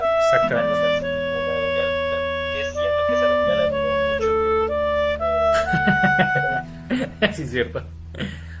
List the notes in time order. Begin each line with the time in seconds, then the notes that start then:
0.00 E5
0.52 D5
1.01 C#5
2.74 D5
3.70 C#5
4.19 A4
4.68 D5
5.19 E5
5.65 F#5